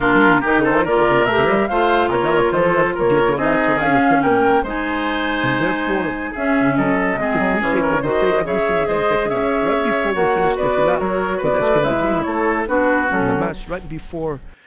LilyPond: <<
  \new Staff \with { instrumentName = "flute" } { \time 4/4 \tempo 4 = 142 ais'4. c''8 d''4 e''4 | f''4 cis''4 c''4 cis''4 | dis''4 f''4 g''4 gis''4~ | gis''2. e''4 |
dis''2 cis''4 dis''4 | e''4 dis''4 e''2 | fis''4 d''4 cis''4 d''4 | e''4 cis''4 b'4 a'4 | }
  \new Staff \with { instrumentName = "oboe" } { \time 4/4 f'4 g'8 a'8 ais'2 | c''4 ais'4 a'4 ais'4 | gis'2 ais'4 c''4~ | c''2. gis'4 |
a'4 gis'4. ais'8 c''4 | cis''4 c''4 cis''2~ | cis''4 b'4 ais'4 b'4~ | b'4 a'4 fis'2 | }
  \new Staff \with { instrumentName = "clarinet" } { \time 4/4 d'4 dis'4 f'4 g'4 | f'1 | dis'4 cis'2 dis'4~ | dis'2. cis'4~ |
cis'4 c'4 cis'4 fis'4 | gis'1 | fis'1 | e'2 d'4 cis'4 | }
  \new Staff \with { instrumentName = "bassoon" } { \time 4/4 ais4 dis4 ais4 a8 g8 | a4 ais4 f4 ais4 | c'4 cis'4 ais4 gis4~ | gis2. cis'4 |
fis4 gis8 fis8 e4 dis4 | cis4 gis4 cis'2 | ais4 b4 fis4 b8 a8 | gis4 a4 b4 fis4 | }
>>